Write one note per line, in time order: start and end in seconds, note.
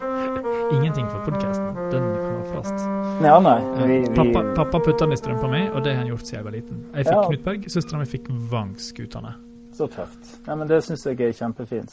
0.00 0.42 C4
0.42 0.86 A#3
0.87 1.29 G#3
1.29 1.73 G3
1.74 2.60 F3
2.62 3.48 G3
3.48 4.34 C3
4.34 4.74 C4
4.74 5.18 A#3
5.21 6.08 A3
6.08 11.08 A#3